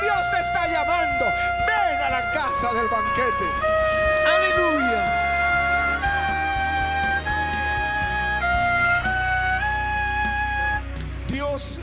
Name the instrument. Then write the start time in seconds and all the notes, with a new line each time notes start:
trumpet
0.00 F5
2.42 C#5
3.61 D#5
4.78 F5
6.01 G5
7.24 G#5
8.41 F5
9.03 F#5
9.59 G#5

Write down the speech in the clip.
Dios te está llamando. Ven a la casa del banquete. Aleluya. Dios